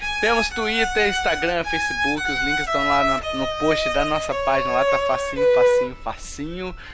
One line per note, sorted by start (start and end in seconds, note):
0.00 0.50 G#5
0.50 1.57 F#5
1.63 2.16 G#5
2.16 2.66 F#5
2.66 3.20 E5
3.22 4.30 D#5
4.31 5.35 C#5
5.35 5.89 B4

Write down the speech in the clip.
Temos Twitter, Instagram, Facebook, os links estão lá no post da nossa página, lá tá facinho, facinho, facinho,